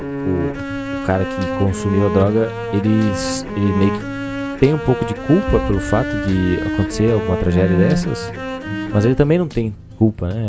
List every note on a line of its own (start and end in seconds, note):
0.00 0.55 C#3
0.55 1.10 C#4
1.10 1.68 C4
1.70 2.27 G#3
2.27 2.85 A#3
2.85 3.42 C4
3.48 4.00 G#3
4.00 4.58 C#4
4.59 5.16 A#3
5.16 5.73 C4
5.73 6.31 D4
6.32 6.89 D#4
6.89 7.45 A3
7.45 8.03 F3
8.05 8.34 A#3
8.35 8.61 C4
8.61 8.90 D#4
8.90 9.19 C4